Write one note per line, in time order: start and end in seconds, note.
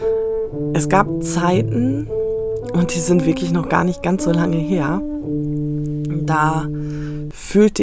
0.00 0.49 A3
0.51 1.04 D3
1.05 1.53 E3
1.53 2.05 A2
2.08 2.60 A3
2.61 3.13 B3
3.13 3.64 C4
3.64 4.16 C#4
4.17 5.22 D4
5.23 7.31 D3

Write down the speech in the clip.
es gab Zeiten, und die sind wirklich noch gar nicht ganz so lange her, da fühlte